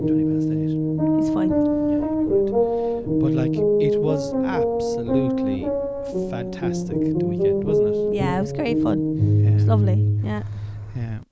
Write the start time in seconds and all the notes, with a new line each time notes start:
0.00 D#3
0.98 D#4
1.49 D4
2.01 D#4
2.29 G3
2.52 A#3
3.06 D#3
3.55 G#3
4.07 C#4
4.32 C4
4.53 A#3
5.07 C4
5.62 C#4
6.13 F#3
6.61 F3
6.91 D#3
7.14 F3
7.38 G3
7.66 G#3
8.19 C#3
8.67 D#3
9.18 G#2